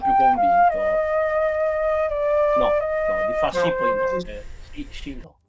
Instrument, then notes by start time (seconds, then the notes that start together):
flute
0.00 G5
0.36 F5
0.69 D#5
2.09 D5
2.80 D#5
3.53 C5